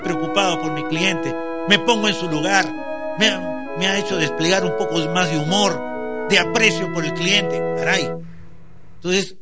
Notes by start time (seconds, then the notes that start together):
0.00 D#4 F#4 B4 F#5
0.90 E4 G#5
2.29 D#4
2.74 C#4 D#4 D#5
3.19 C4
3.62 C#4 E4 G#4
4.09 B3
4.55 A3 C#5 F#5
5.45 B3 D#4 B4
5.91 A4
6.36 E3 E4 E5
6.82 F#4
7.28 B3 G#4